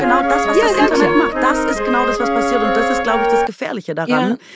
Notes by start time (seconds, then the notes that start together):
0.00 C#4 F4 G#4 F5
0.22 G#4 C#5
0.44 G#3 D#5
0.68 F#4 C5
0.88 A#3 F4 C#5
1.30 C4 D#4 G#4 D#5
1.53 A#4
1.74 G#3 G#4 C5
2.18 C#4 C#5 F5
2.62 C4
3.04 A#3 A#4 G5